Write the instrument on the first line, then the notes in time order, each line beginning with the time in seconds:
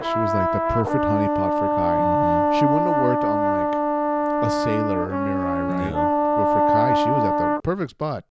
trombone
0.00 E4
0.88 D4
5.09 C#4
5.92 D4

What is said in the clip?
She was like the perfect honeypot for Kai. Mm-hmm. She wouldn't have worked on like a Sayla or a Mirai, right? No. But for Kai, she was at the perfect spot.